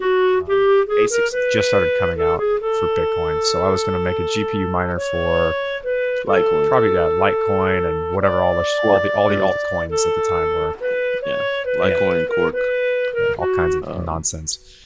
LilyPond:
\new Staff \with { instrumentName = "clarinet" } { \time 4/4 \tempo 4 = 139 fis'4 g'4 gis'8 ais'8 b'4~ | b'4 a'8 gis'8 a'2~ | a'2.~ a'8 cis''8~ | cis''4. b'4 a'4.~ |
a'2. d''4~ | d''2. a'4~ | a'4 b'4 cis''4 b'4~ | b'8 ais'8 b'4. ais'8 fis'4 | }